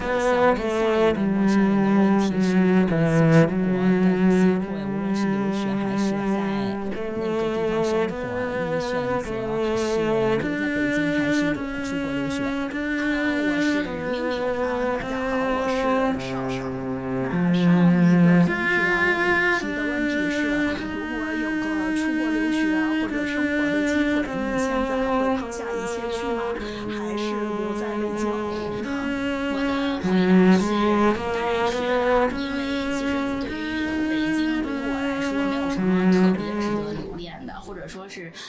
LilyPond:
\new Staff \with { instrumentName = "cello" } { \time 4/4 \tempo 4 = 52 b8 a8 g4 fis8 e8 fis4 | g2 a4 b4 | a4 d'4 cis'4 d'4 | b4 c'4 c4 f4 |
f'4 d'4 dis'2 | d'4 c'4 ais4 gis4~ | gis4 cis'4 fis8 gis8 ais8 b8 | cis'4 dis'4 cis'4 fis8 gis8 | }